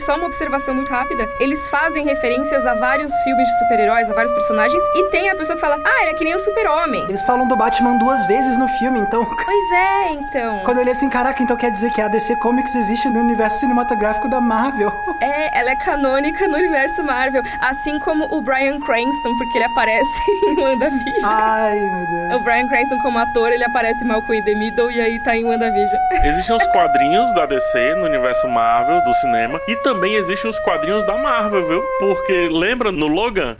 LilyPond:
\new Staff \with { instrumentName = "flute" } { \time 4/4 \tempo 4 = 59 cis''2 dis''4 f''4 | d''4 dis''2 g''4~ | g''4 ais''4 gis''2~ | gis''1~ |
gis''2~ gis''8 ais''4.~ | ais''8 gis''2.~ gis''8~ | gis''4 fis''4 f''4 dis''4 | f''4 cis''4 dis''4 c''4 | }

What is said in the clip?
só uma observação muito rápida, eles fazem referências a vários filmes de super-heróis, a vários personagens, e tem a pessoa que fala: "Ah, ele é que nem o Super-Homem". Eles falam do Batman duas vezes no filme, então. Pois é, então. Quando eu li assim, caraca, então quer dizer que a DC Comics existe no universo cinematográfico da Marvel. É, ela é canônica no universo Marvel, assim como o Brian Cranston, porque ele aparece em WandaVision. Ai, meu Deus. O Brian Cranston como ator, ele aparece mal com The Middle e aí tá em WandaVision. Existem os quadrinhos da DC no universo Marvel, do cinema, e também existem os quadrinhos da Marvel, viu? Porque lembra no Logan?